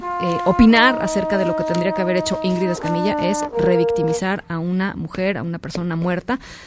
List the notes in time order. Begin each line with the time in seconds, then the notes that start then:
0.00 F4
0.69 D#4
2.81 D4
3.51 A#3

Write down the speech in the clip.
eh, opinar acerca de lo que tendría que haber hecho Ingrid Escamilla es revictimizar a una mujer, a una persona muerta